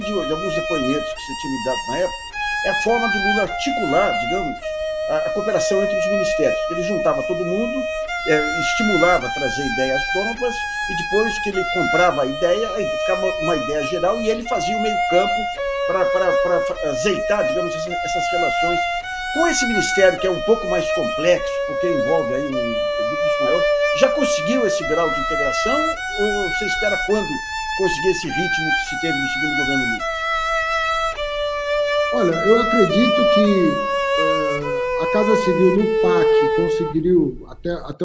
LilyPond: \new Staff \with { instrumentName = "violin" } { \time 4/4 \tempo 4 = 52 dis''4 ais''4 gis''8 g''8 f''4 | dis''2. f''4 | g''4 gis''4 f''8 dis''4.~ | dis''8 f''4 cis''4 dis''4 f''8~ |
f''8 fis''4 dis''4 cis''4 d''8~ | d''4. e''4 fis''4 a''8~ | a''8 g''8 fis''4 e''4 d''4 | e''8 d''8 cis''4 b'4 a'4 | }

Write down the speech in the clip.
de, de, alguns depoimentos que você tinha me dado na época, é a forma do Lula articular, digamos, a, a cooperação entre os ministérios, que ele juntava todo mundo, estimulava a trazer ideias novas, e depois que ele comprava a ideia, ficava uma ideia geral, e ele fazia o meio-campo para azeitar, digamos, essas, essas, relações. Com esse ministério, que é um pouco mais complexo, porque envolve aí um, grupos maiores, já conseguiu esse grau de integração, ou você espera quando conseguir esse ritmo que se teve no segundo governo Lula? Olha, eu acredito que a Casa Civil no PAC conseguiu, até, até